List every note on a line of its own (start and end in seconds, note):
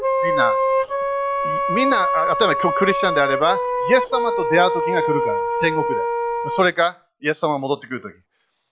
0.00 0.86 C5
0.87 3.42 C#5
3.42 4.07 B4
4.09 6.64 A#4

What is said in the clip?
みんな。みんな、例えば今日クリスチャンであれば、イエス様と出会う時が来るから、天国で。それか、イエス様が戻ってくる時。